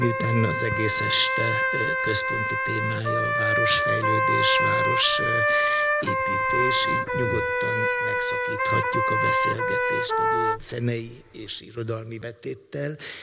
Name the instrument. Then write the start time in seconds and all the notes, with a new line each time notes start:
trumpet
0.00 C5
3.04 D5
4.02 C5
5.02 D5
6.05 C5
7.07 B4
8.58 C5
8.82 B4
8.92 C5
9.58 B4
10.09 A4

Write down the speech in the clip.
miután az egész este központi témája a városfejlődés, város építés, így nyugodtan megszakíthatjuk a beszélgetést egy újabb zenei és irodalmi betéttel.